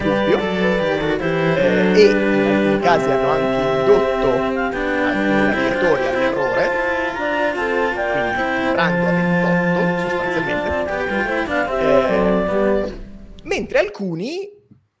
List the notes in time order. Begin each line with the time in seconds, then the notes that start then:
0.00 G3 G4 B4 D5
0.39 F#3 A4
0.60 B4
0.79 D#3 G4
0.99 F#4 A4
1.19 E3 E4 G4 C5
1.60 F#3 D4 A4
2.00 G3 G4 B4
2.80 C3 C4 E5
3.94 C4
4.54 F5
4.71 B3 D4 G5
5.13 G3 B4
5.52 C4 E4 C5
5.73 D4 F4
5.95 E4 G4
6.13 C4 E4
6.33 F4 A5
6.75 E4
7.13 D4 D5 A#5
7.55 C4 A4 A5
7.93 A#3 D5 G5
8.35 C4 E4 C5
8.75 F3 F4 A5
10.06 F4
10.23 E4
10.46 D4 D5
10.67 C4
10.86 B3 G4 G5
11.04 G3 F4 B4
11.23 A3 E4 C5
11.46 B3 D4 D5 F5
11.65 C4 G4 E5
12.07 F#3 A4 D5
12.47 G3 B3 G4